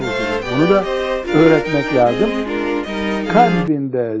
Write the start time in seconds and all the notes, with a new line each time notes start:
0.00 A3 C5 F5
0.07 A4
0.40 B3 G4 D5 G5
0.82 C4 C5 D#5
1.23 D4 F4 A#4 F5
1.64 D#4 G5
1.84 D4
2.03 G#3 C4 G#4 D#5
2.45 D4 F4 A#4
2.83 G3 D#4 A#4 D#5
3.24 F3 G#4 F5
3.49 D4